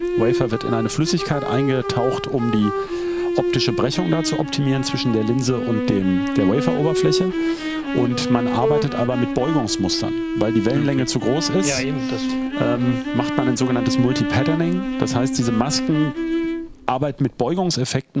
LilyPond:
\new Staff \with { instrumentName = "viola" } { \time 4/4 \tempo 4 = 115 f'4 g'4 f'16 g'16 gis'4 g'8~ | g'8 gis'8 g'8 f'2 dis'8~ | dis'8 cis'2 b4 cis'8~ | cis'8 b8 fis'4 e'8 dis'8 cis'8 b8~ |
b8 a8 b8 cis'8 d'8 e'4.~ | e'4. d'4 c'4. | d'8 c'8 d'4 c'4 d'4 | c'4. b8 c'8 d'8 e'4 | }